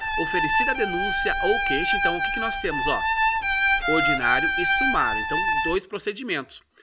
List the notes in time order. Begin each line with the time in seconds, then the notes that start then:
0.00 A5
0.74 G5
2.70 A5
3.42 G5
3.81 F5
4.20 G5
4.98 A5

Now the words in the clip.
oferecida denúncia ou queixa, então o que, que nós temos? Ó, ordinário e sumário. Então, dois procedimentos.